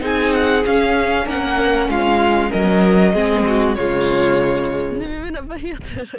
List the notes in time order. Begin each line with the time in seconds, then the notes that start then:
0.00 C4 D#4 G#4 G#5
0.32 F#5
0.64 C#4 F5
1.25 A#3 A#4 F#5
1.88 G#3 F4 F5
2.49 F#3 A#4 D#5
3.13 G#3 C4 G#4
3.46 F#4
3.74 C#3 G#3 F4 C#5